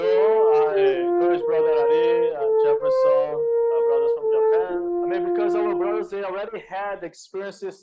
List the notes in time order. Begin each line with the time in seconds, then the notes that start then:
0.00 A4
0.70 G4
0.93 F4
1.40 A#4
2.37 A4
2.80 C5
3.28 A#4
4.20 A4
4.69 F4